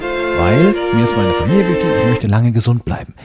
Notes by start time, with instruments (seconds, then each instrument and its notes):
0.00 cello A3, viola F4, violin C5 F5
0.72 cello A#3, violin A#4 D5
1.45 cello C4, viola D#4, violin A4 C5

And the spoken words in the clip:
weil mir ist meine Familie wichtig, ich möchte lange gesund bleiben.